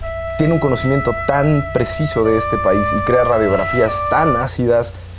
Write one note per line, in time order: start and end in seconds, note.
0.02 2.23 E5
2.23 3.31 D5
3.31 3.87 E5
3.87 4.42 D5